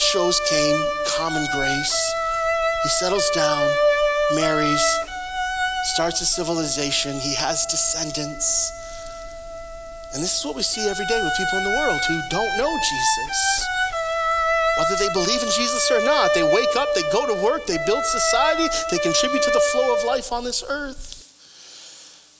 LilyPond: \new Staff \with { instrumentName = "violin" } { \time 4/4 \tempo 4 = 95 d''2 fis''4 e''4~ | e''4 d''2 e''4 | fis''2 e''2~ | e''1~ |
e''4 fis''2~ fis''8 g''8 | a''4 g''8 fis''8 e''2 | d''1 | e''2 d''2 | }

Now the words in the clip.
shows Cain common grace. He settles down, marries, starts a civilization, he has descendants. And this is what we see every day with people in the world who don't know Jesus. Whether they believe in Jesus or not, they wake up, they go to work, they build society, they contribute to the flow of life on this earth.